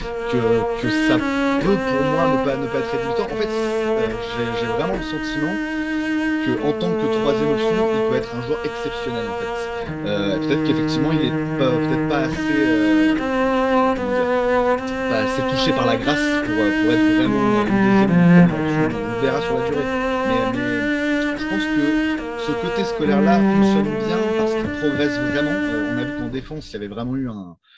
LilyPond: \new Staff \with { instrumentName = "cello" } { \time 4/4 \tempo 4 = 73 ais4 dis'8 cis'8 c'4 ais4 | a4 ais4 dis'2 | a2 ais2 | dis2. dis'4 |
c'4 b4 c'4. d'8 | dis'4 gis8 g8 f8 dis8 ais4 | c'4 d'4 dis'4 ais4 | g4 a4 d'2 | }